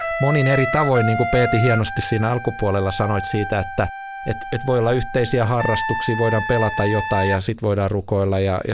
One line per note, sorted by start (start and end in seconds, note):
0.00 0.90 E5
0.94 1.82 F5
1.82 5.58 G5
5.58 7.38 A5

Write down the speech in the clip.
monin eri tavoin, niin kuin Peeti hienosti siinä alkupuolella sanoit siitä, että et, et voi olla yhteisiä harrastuksia, voidaan pelata jotain ja sitten voidaan rukoilla ja, ja